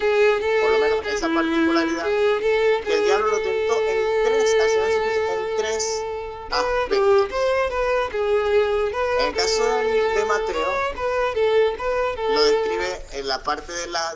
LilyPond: \new Staff \with { instrumentName = "violin" } { \time 4/4 \tempo 4 = 148 gis'4 a'4. gis'8 e'4~ | e'4 gis'4 a'4 gis'4 | a'1~ | a'1 |
b'4 g'4 c''4 b'4 | gis'2 b'4 a'4~ | a'2 cis''4 b'4 | a'4 b'4 a'2 | }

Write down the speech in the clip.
por lo menos esa particularidad, que el diablo lo tentó en tres, al Señor Jesucristo, en tres aspectos. En el caso de Mateo, lo describe en la parte de, la,